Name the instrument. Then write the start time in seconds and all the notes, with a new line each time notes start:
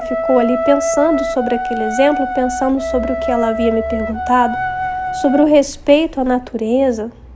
flute
0.00 E5
1.35 F#5
2.75 E5
4.12 F#5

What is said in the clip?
ficou ali pensando sobre aquele exemplo, pensando sobre o que ela havia me perguntado, sobre o respeito à natureza,